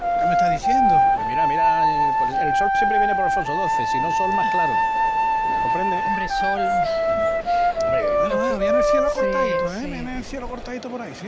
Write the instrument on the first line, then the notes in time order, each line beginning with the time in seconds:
flute
0.00 F5
0.62 G5
1.16 A5
2.30 G5
3.44 A5
6.29 G5
6.56 F5
6.84 E5
7.44 F5
7.74 E5
8.01 D5
8.29 C5
8.58 D5
9.15 C5